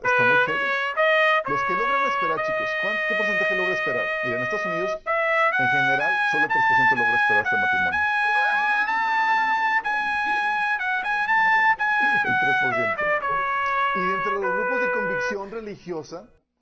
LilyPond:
\new Staff \with { instrumentName = "trumpet" } { \time 4/4 \tempo 4 = 125 b'4 cis''4 dis''4 cis''4~ | cis''4 dis''2.~ | dis''2~ dis''8 e''4 fis''8~ | fis''8 gis''4 a''4 gis''4 fis''8~ |
fis''8 gis''2 a''4.~ | a''8 gis''2 fis''8 gis''8 a''8~ | a''8 gis''4 fis''4 e''8 d''8 cis''8~ | cis''2 b'2 | }